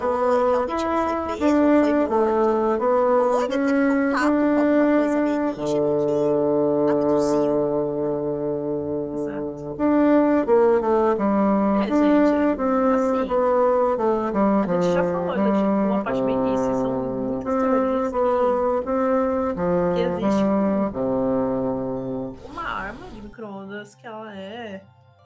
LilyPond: \new Staff \with { instrumentName = "bassoon" } { \time 4/4 \tempo 4 = 86 b4 e'4 d'4 a4 | b4 cis'4 d'2 | d1~ | d2 d'4 ais8 a8 |
g4 d'4 c'4 b4 | a8 g8 f4 g4 c4~ | c4 c'4 b4 c'4 | f4 g4 c2 | }